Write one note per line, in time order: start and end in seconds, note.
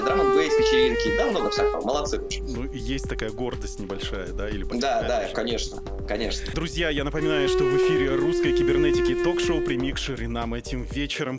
0.00 0.45 G4
0.48 0.91 A4
0.91 1.36 A#4
1.38 1.83 G#4
1.83 7.18 G4
7.18 8.08 F#4
8.08 9.88 F4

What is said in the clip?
драм н вечеринки, да, много всякого. Молодцы очень. Ну, есть такая гордость небольшая, да, или Да, да, конечно, конечно. Друзья, я напоминаю, что в эфире русской кибернетики ток-шоу «Примикшер», и нам этим вечером